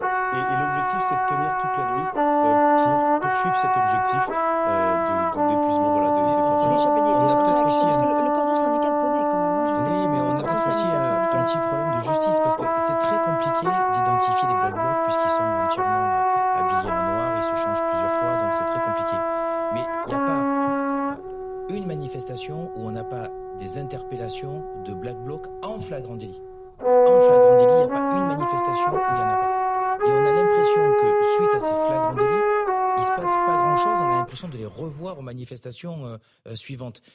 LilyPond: \new Staff \with { instrumentName = "trombone" } { \time 4/4 \tempo 4 = 56 fis'2 d'4 fis'4 | e'4 d'2.~ | d'4.~ d'16 e'4. dis'8 e'16~ | e'8. fis'4 e'4 fis'4 e'16~ |
e'2~ e'8. cis'4 fis'16~ | fis'1~ | fis'4 b4 cis'8 f'8 fis'4 | gis'4. dis'8 gis'8 fis'8 f'4 | }